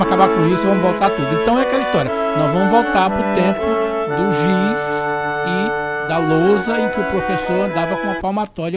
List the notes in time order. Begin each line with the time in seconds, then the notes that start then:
0.00 A3 C#4 E4 A4
0.49 G#3 E4 B4
1.01 A3 A4 C#5
1.54 B3 F#4 B4 D5
2.04 C#4 E4 A4 E5
2.54 D4 F#5
2.82 C#4
3.03 G3 D4 B4 E5
3.57 A3 C#4 A4
4.07 D4 F#5
4.15 D3
6.13 A#3 F#4
6.41 C#4
6.64 B3 D#4 B4
6.91 C#4 E4
7.15 D#4 F#4
7.44 B3 D#4
7.67 E4 G#5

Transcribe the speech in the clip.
acabar com isso, vamos voltar tudo. Então é aquela história. Nós vamos voltar para o tempo do giz e da lousa em que o professor andava com uma palmatória